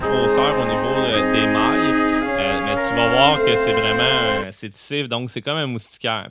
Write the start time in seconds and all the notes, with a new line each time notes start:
0.00 G#3 C4 D#4 G#4
1.11 C4 D#4 G#4 D#5
2.20 C#4 F5
2.76 A#4
3.31 A3 C4 C5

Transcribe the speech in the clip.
grosseurs au niveau des mailles. Euh, mais tu vas voir que c'est vraiment c'est tissé, donc c'est comme un moustiquaire.